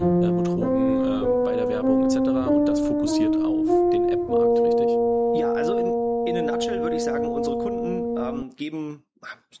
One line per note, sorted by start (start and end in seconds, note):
0.00 0.60 F3
0.60 1.22 C4
1.22 1.81 B3
1.81 2.43 C4
2.46 3.06 D4
3.06 3.67 D#4
3.67 4.28 F4
4.28 8.42 A#3